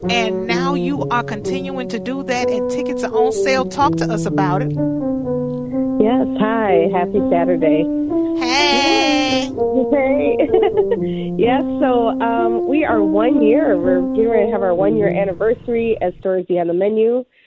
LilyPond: \new Staff \with { instrumentName = "tuba" } { \time 4/4 \tempo 4 = 126 fis4 f4 cis4 fis4~ | fis4 b4. a8 g8 fis8 | e4 d4 d'8 c'8 b4 | c'2 g4 c'4 |
d'4 e'4 f'8 e'8 d'8 c'8 | ais4 c'8 ais8 a8 g8 f4 | c'2 f'4 dis'4 | d'4 c'4 ais4 dis8 f8 | }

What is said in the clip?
And now you are continuing to do that, and tickets are on sale. Talk to us about it. Yes. Hi. Happy Saturday. Hey. Yes. Hey. yes. So um, we are one year. We're getting ready to have our one year anniversary as Stories Behind the Menu.